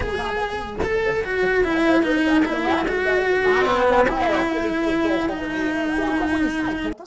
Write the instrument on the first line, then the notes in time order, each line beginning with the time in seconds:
cello
0.00 G#4
0.83 A4
1.24 F#4
1.64 E4
2.02 D#4
2.45 E4
2.88 F#4
3.65 B3
4.08 E4
5.29 D#4